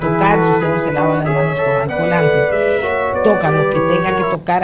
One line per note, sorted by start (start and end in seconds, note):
0.00 0.64 E3
0.00 0.29 E4
0.00 0.30 G#4
0.00 1.23 B4
0.29 0.60 F#4
0.29 0.61 A4
0.60 0.94 E4
0.60 0.91 G#4
0.60 1.23 B4
0.94 1.25 D4
0.94 1.25 F#4
1.23 1.87 C#4
1.23 1.56 G#4
1.23 1.87 C#5
1.23 1.86 E5
1.57 1.88 A4
1.87 2.17 B3
1.87 2.82 B4
1.87 2.81 D5
1.87 2.51 F#5
2.17 2.48 A3
2.51 2.80 G#3
2.51 3.14 E5
2.80 3.11 A#3
2.80 3.44 F#4
2.80 3.44 C#5
3.12 3.43 B3
3.12 3.74 D5
3.45 3.73 G3
3.45 4.07 G4
3.45 4.05 B4
3.73 4.04 E3
3.73 4.35 C#5
4.05 4.35 F#3
4.05 4.21 F#4
4.05 4.35 A#4
4.21 4.35 E4